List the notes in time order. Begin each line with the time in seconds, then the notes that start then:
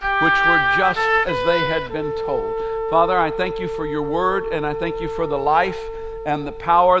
0.01 G4
0.95 A4
1.27 B4
1.89 A4